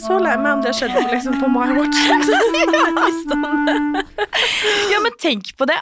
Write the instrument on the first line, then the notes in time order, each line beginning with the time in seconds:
clarinet
0.00 A3
0.84 B3
1.22 C#4
1.61 D4
2.44 E4
3.23 D4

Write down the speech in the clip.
så lei meg om det skjedde på, liksom, på my watch. Liksom. Ja, men tenk på det.